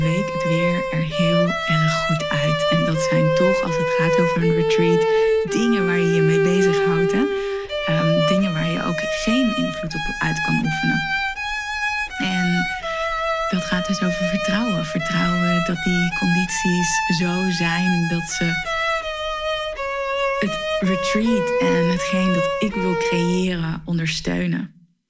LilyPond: \new Staff \with { instrumentName = "violin" } { \time 4/4 \tempo 4 = 82 c''4. d''8 e''4 d''4 | c''4 b'4 a'4. g'8~ | g'2~ g'8 d''4 dis''8~ | dis''4. gis''4 g''4 gis''8~ |
gis''8 fis''4 e''4 dis''4.~ | dis''8 e''4 fis''8 gis''8 a''4 gis''8~ | gis''4 fis''8 e''8 dis''4 cis''4 | dis''8 cis''8 b'4 cis''4 ais'4 | }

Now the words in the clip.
week het weer er heel erg goed uit. En dat zijn toch, als het gaat over een retreat, dingen waar je je mee bezighoudt. Hè? Um, dingen waar je ook geen invloed op uit kan oefenen. En dat gaat dus over vertrouwen. Vertrouwen dat die condities zo zijn dat ze het retreat en hetgeen dat ik wil creëren ondersteunen.